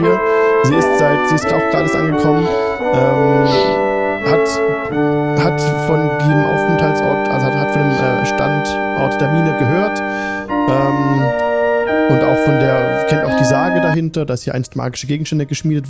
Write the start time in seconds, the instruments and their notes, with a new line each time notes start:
0.00 tuba A3, trombone E4, horn A4, trumpet C5
0.70 tuba B3, trombone D4, horn G4, trumpet D5
1.04 horn F#4
1.41 tuba C#4, horn E4, trombone A4, trumpet E5
1.74 trombone G4
2.08 tuba D4, trombone F#4, horn A4, trumpet F#5
2.43 tuba C#4, trombone E4
2.77 tuba B3, trombone D4, horn B4
3.14 tuba A3
3.51 tuba G3, trumpet E5
4.18 tuba A3, trombone C#4, horn A4
4.89 tuba D3, trombone D4, trumpet F#5
6.27 tuba G3, horn A#4, trumpet G5
10.48 tuba D4, trombone F4, trumpet A#5
11.17 tuba A#3, trombone A#4, horn D5
11.86 tuba D#4, horn D#5, trumpet G5
12.58 tuba C#4
13.26 tuba C4, trombone D#4, trumpet G#5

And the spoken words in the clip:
dir. Sie Ja. ist seit, sie ist auch gerade erst angekommen. Ähm, hat, hat von dem Aufenthaltsort, also hat, hat von dem äh, Standort der Mine gehört. Ähm, und auch von der, kennt auch die Sage dahinter, dass hier einst magische Gegenstände geschmiedet